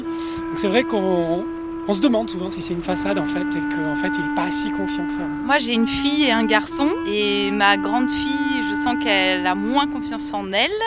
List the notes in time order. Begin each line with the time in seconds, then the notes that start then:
0.00 E4
2.85 D4
5.71 C#4
6.17 D4
6.67 E4
7.16 C#4
7.64 D4